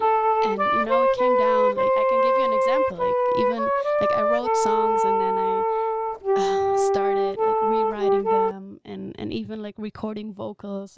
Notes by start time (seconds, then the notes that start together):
0.00 A4
0.56 D5
0.88 C5
1.16 B4
1.75 C5
2.97 B4
3.55 C#5
3.83 D5
4.41 A4
6.21 G4
7.34 A4
7.96 G4
8.22 A4